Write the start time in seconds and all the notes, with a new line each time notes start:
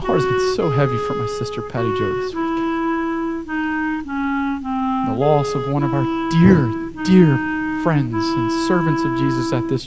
0.02 F#4
0.56 G#4
1.73 F#4
2.31 E4
3.45 D#4
4.04 C#4
4.60 C4
5.18 G#4
5.76 E4
6.94 D#4
8.09 E4